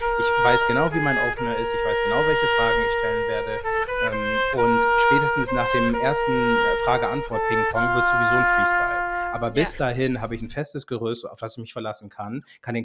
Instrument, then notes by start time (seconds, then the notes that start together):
oboe
0.00 A#4
0.90 G#4
1.36 A#4
3.63 A4
3.87 B4
4.11 C5
4.56 A#4
5.47 C5
5.92 A#4
7.31 A4
7.74 F4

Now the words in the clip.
Ich weiß genau, wie mein Opener ist. Ich weiß genau, welche Fragen ich stellen werde. Ähm, und spätestens nach dem ersten äh, Frage-Antwort-Ping-Pong wird sowieso ein Freestyle. Aber Ja. bis dahin habe ich ein festes Gerüst, auf das ich mich verlassen kann, kann den